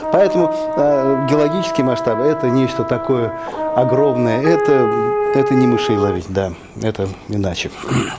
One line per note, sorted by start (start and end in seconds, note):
0.00 0.87 D#4
0.87 3.51 E4
3.55 4.44 D#4
4.44 6.20 G#4